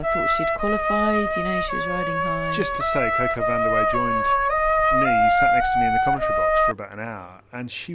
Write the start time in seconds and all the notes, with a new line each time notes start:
0.02 E5
0.58 D#5
1.68 C#5
2.79 E5
3.37 D#5
3.93 C#5
4.49 D#5
5.04 F5
5.59 F#5
6.18 D#5